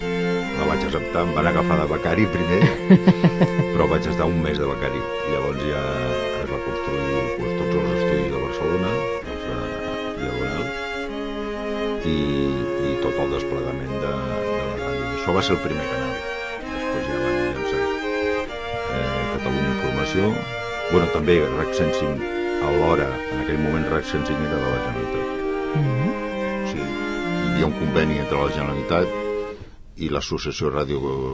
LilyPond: <<
  \new Staff \with { instrumentName = "violin" } { \time 4/4 \tempo 4 = 65 f''4 c''4 cis''4 c''4~ | c''4 cis''4 dis''4 cis''4 | c''4 cis''4 dis''4 f''4 | dis''4 cis''2 dis''4 |
f''4 g''4 gis''4 g''4 | f''4 g''4 f''4 dis''4 | f''4 g''2.~ | g''4 f''4 dis''4 c''4 | }
  \new Staff \with { instrumentName = "violin" } { \time 4/4 a'8 ais'8 c''4. ais'8 a'4~ | a'4 ais'4 c''4 ais'4 | a'4 ais'4 gis'2~ | gis'2. c''4 |
cis''2 c''4 ais'8 c''8 | d''4 dis''4 d''4 c''4 | ais'2 d''4 g'4 | c''4 f'4 ais'4. gis'8 | }
  \new Staff \with { instrumentName = "viola" } { \time 4/4 c'4 f'2.~ | f'2 fis'4 f'4~ | f'2 dis'4. cis'8~ | cis'8 c'8 f'2 gis'4~ |
gis'4 ais'4 dis'8 f'8 g'8 gis'8 | ais'2~ ais'8 gis'8 g'4 | f'4 dis'4 d'4 dis'4~ | dis'4 d'4 dis'2 | }
  \new Staff \with { instrumentName = "cello" } { \time 4/4 f8 g8 a8 f8 ais4 f4~ | f4 ais4 a4 ais4 | f4 ais4 c'4 cis'4 | gis4 cis2 gis4 |
cis'4 c'8 ais8 c'8 d'8 dis'4 | ais8 gis8 g8 dis8 ais4 c'4 | d'4 dis'8 d'8 c'8 b8 c'8 ais8 | gis8 g8 gis8 f8 g8 dis8 gis4 | }
>>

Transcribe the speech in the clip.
la vaig acceptar, em van agafar de becari primer, però vaig estar un mes de becari. Llavors ja es va construir doncs, tots els estudis de Barcelona, els de Diagonal, i, i tot el desplegament de, de la ràdio. Això va ser el primer canal. Després ja vam llançar eh, Catalunya Informació. bueno, també RAC 105, alhora, en aquell moment RAC 105 era de la Generalitat. Mm -hmm. O sigui, hi havia un conveni entre la Generalitat i l'Associació Ràdio,